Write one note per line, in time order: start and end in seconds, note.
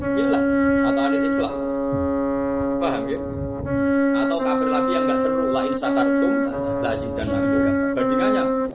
0.00 1.45 C#4
1.46 3.63 C#3
3.63 4.36 C#4
4.37 5.80 C4
5.80 6.49 C#4
6.49 7.21 C#3
7.25 7.96 C#4
7.96 8.68 C4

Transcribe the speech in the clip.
millah atau anil Islam. Paham ya? Atau kafir lagi yang nggak seru, la in sakartum la aku. Bandingannya,